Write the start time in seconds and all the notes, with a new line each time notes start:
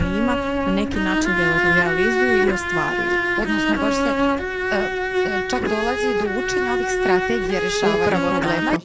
0.00 C#4
0.95 D#4
1.24 F4
1.85 F#4
2.50 F4
3.45 D#4
3.76 C#4
4.38 F#4
5.66 G#4
6.26 F#4
7.49 G#4
8.12 C#4
8.43 D#4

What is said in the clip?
ima na neki način realizuju i ostvaruju. Odnosno baš se uh, čak dolazi do učenja ovih strategija rešavanja Upravo problema tako.